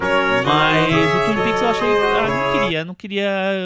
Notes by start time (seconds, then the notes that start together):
0.00 F#3 C#4 A#4 C#5
0.43 D#3 F#4 C5 D#5
0.89 C#3 G#4 C#5 E5
1.35 F#3 A4 D#5
1.78 G#3 G#4 C5
2.01 F#4
2.23 C#3 E4 G#4 C#5